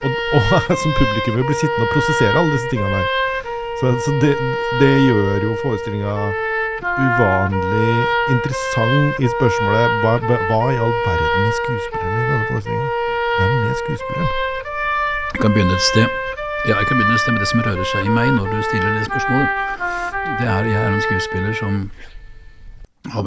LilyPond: \new Staff \with { instrumentName = "oboe" } { \time 4/4 \tempo 4 = 88 ais'4 c''4 ais'2 | c''4 ais'2.~ | ais'4 a'4 f'4 ais'4~ | ais'8 c''4 ais'4. a'8 ais'8~ |
ais'4. a'4 ais'4.~ | ais'8 c''4 d''4 c''4. | d''2 c''8 ais'8 a'4 | g'4 f'8 g'8 a'2 | }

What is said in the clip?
Og, og som publikum blir sittende og prosessere alle disse tingene her. Så, så det, det, gjør jo forestillinga uvanlig interessant i spørsmålet hva, hva, i all verden er skuespilleren i denne forestillinga? Hvem er skuespilleren? Jeg kan begynne et sted. Ja, jeg kan begynne et sted med det som rører seg i meg når du stiller det spørsmålet det er, jeg er en skuespiller som har